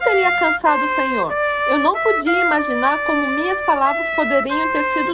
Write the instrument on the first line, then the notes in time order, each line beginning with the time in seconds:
trumpet
0.00 F5
0.64 C5
1.29 D5
1.93 E5
2.26 F5
2.57 D5
3.84 E5
4.49 C5